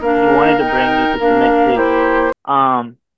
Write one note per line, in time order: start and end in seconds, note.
0.00 0.58 A#3
0.00 0.60 D4
0.00 1.74 A#4
0.00 0.58 F5
0.58 1.16 D#4
0.58 1.19 D#4
0.58 1.16 G5
1.19 2.32 A#3
1.19 1.74 D4
1.19 1.77 F5
1.74 2.31 E4
1.74 2.32 G4
1.74 2.32 C5